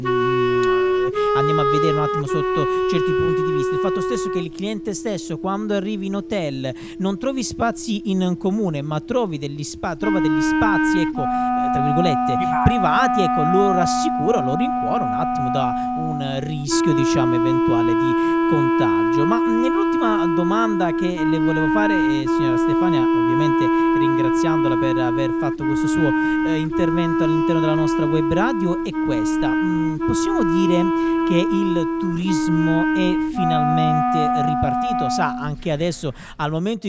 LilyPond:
\new Staff \with { instrumentName = "clarinet" } { \time 4/4 \tempo 4 = 54 fis'4 gis'4 fis'2 | e'1~ | e'4 dis'4 b2~ | b2. e'4~ |
e'2. dis'4 | e'2. dis'4 | e'2 dis'4 e'4~ | e'4 dis'4 b2 | }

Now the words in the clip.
mh, mm, eh, andiamo a vedere un attimo sotto certi punti di vista, il fatto stesso che il cliente stesso quando arrivi in hotel non trovi spazi in comune, ma trovi degli, spa- trova degli spazi, ecco, eh, tra virgolette, privati. privati, ecco, lo rassicura, lo rincuora un attimo da un rischio, diciamo, eventuale di contagio. Ma nell'ultima domanda che le volevo fare, eh, signora Stefania, ovviamente ringraziandola per aver fatto questo suo eh, intervento all'interno della nostra web radio, è questa. Mm, possiamo dire che il turismo è finalmente ripartito. Sa, anche adesso, al momento